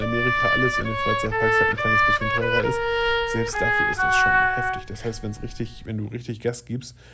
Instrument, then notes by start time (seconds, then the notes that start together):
oboe
0.00 D5
0.84 C#5
1.30 A4
1.76 D5
2.20 C#5
2.40 B4
2.63 A#4
3.52 G#4
3.96 F#4